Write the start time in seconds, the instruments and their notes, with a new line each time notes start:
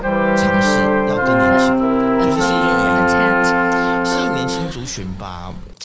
0.00 bassoon E3, clarinet G3, oboe G4, flute C5
0.61 bassoon D3
1.15 clarinet C4, oboe F4
1.22 bassoon C3
1.79 oboe E4, flute A#4
2.35 bassoon F3, oboe F4, flute A4